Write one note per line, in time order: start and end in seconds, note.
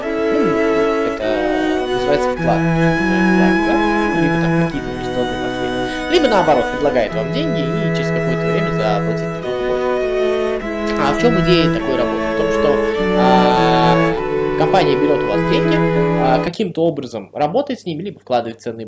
0.00 1.19 C#4
0.00 1.19 E4
0.00 1.18 A4
0.00 1.19 E5
1.19 1.78 D#4
1.19 2.38 F#4
1.19 11.77 B4
1.19 2.36 F#5
1.78 2.37 B3
2.36 2.96 E3
2.36 4.73 E4
2.36 4.71 G#5
2.99 3.56 F#3
3.56 4.12 G#3
4.12 4.71 E3
4.71 5.89 B2
4.71 7.09 D#4
4.71 7.06 F#5
5.89 7.07 B3
7.08 9.43 E3
7.08 9.42 G#4
7.08 9.41 E5
9.41 10.01 B3
9.41 10.60 F#4
9.41 10.59 D#5
10.01 10.60 A3
10.61 11.19 G#3
10.61 12.96 E4
10.61 11.78 E5
11.19 11.77 E3
11.78 12.36 A3
11.78 15.29 A4
11.78 12.94 C#5
12.36 12.94 G#3
12.94 13.54 F#3
12.94 13.55 D4
12.94 13.53 D5
13.54 14.13 E3
13.54 14.15 E4
13.54 14.13 C#5
14.15 15.32 D3
14.15 15.31 F#4
14.15 16.48 B4
15.29 16.48 E3
15.29 15.90 E4
15.29 16.47 G#4
15.93 16.48 D4